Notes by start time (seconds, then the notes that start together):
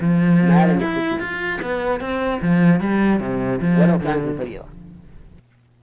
0.00 F3
0.79 E4
1.19 F4
1.61 B3
2.00 C4
2.41 F3
2.80 G3
3.19 C3
3.61 F3
4.00 D3